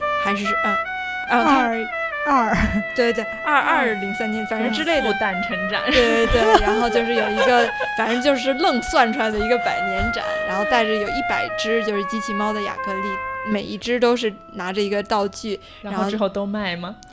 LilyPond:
\new Staff \with { instrumentName = "trumpet" } { \time 4/4 \tempo 4 = 141 d''4 e''4 fis''4 g''4 | fis''8 e''8 d''8 e''2~ e''8~ | e''8 fis''2. g''8~ | g''8 f''8 dis''8 d''2 g''8~ |
g''2 gis''4 fis''4~ | fis''2 f''2 | dis''2 f''4 dis''4 | cis''2 c''2 | }